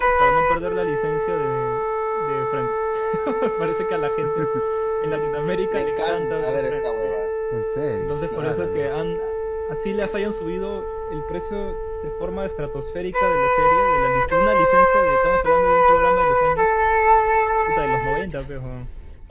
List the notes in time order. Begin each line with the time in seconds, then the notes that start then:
0.00 B4
0.58 A4
13.13 B4
14.30 C5
15.44 B4
16.56 A4